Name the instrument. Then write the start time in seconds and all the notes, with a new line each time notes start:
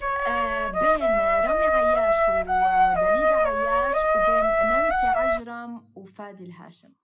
flute
0.00 C#5
0.73 D#5
0.99 E5
1.47 D#5
1.94 E5
2.46 F#5
2.95 D#5
3.44 C#5
3.93 D#5
4.42 E5
4.90 F#5
5.14 E5